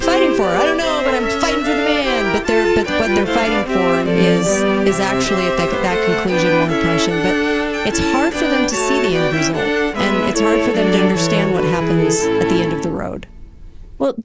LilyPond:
<<
  \new Staff \with { instrumentName = "violin" } { \time 4/4 \tempo 4 = 148 c''4 d''4 e''2 | f''4 g''4 a''4 g''4 | f''4 e''4 d''2 | e''2~ e''8 fis''4 g''8~ |
g''8 e''4 fis''4. g''8 a''8~ | a''8 g''4 a''4 g''4 fis''8~ | fis''8 e''4 cis''4 d''4 cis''8~ | cis''8 b'4 a'2~ a'8 | }
  \new Staff \with { instrumentName = "violin" } { \time 4/4 g'2 c''4 e''4~ | e''8 d''8 c''8 ais'8 a'4 d''8 b'8 | c''8 d''8 g'4 a'4 g'4~ | g'4 c''2~ c''8 b'8~ |
b'8 a'2.~ a'8~ | a'8 d''4 cis''4 d''8 e''8 a'8~ | a'8 b'4 a'2~ a'8~ | a'4 gis'4 e'2 | }
  \new Staff \with { instrumentName = "viola" } { \time 4/4 e'4 g'4. a'4 ais'8 | a'4 g'4 f'4 d'8 f'8 | e'8 d'8 c'2 b4 | c'4 g'4. a'4 d'8~ |
d'8 e'4 d'2 e'8~ | e'8 d'4 fis'4. e'8 d'8~ | d'8 b4 e'4 d'4 e'8 | fis'4 e'4 cis'2 | }
  \new Staff \with { instrumentName = "cello" } { \time 4/4 c'4 b4 c'4 cis'4 | d'4 e'4 f'4 b8 g8 | a8 b8 c'4 f4 g4 | c4 c'4 b8 a4 b8~ |
b8 cis'4 d'2 cis'8~ | cis'8 b4 a4 b8 cis'8 d'8~ | d'8 gis4 a4 fis4 e8~ | e8 d8 e4 a,2 | }
>>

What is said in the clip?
fighting for? I don't know, but I'm fighting for the man. But they're, but what they're fighting for is, is actually at that, that conclusion more oppression. But it's hard for them to see the end result. And it's hard for them to understand what happens at the end of the road. Well,